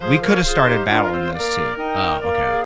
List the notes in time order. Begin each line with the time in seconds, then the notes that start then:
0.00 F3 G#4 C5 F5
0.21 A#4 C#5
0.42 F4 G#4 C5
0.65 D#4 G4
0.87 D4 F4 A#4
1.11 C4 C5
1.34 A#3 A#4 D5
1.76 D#4 D#5 G5
2.20 A#3 D5 F5
2.47 G#4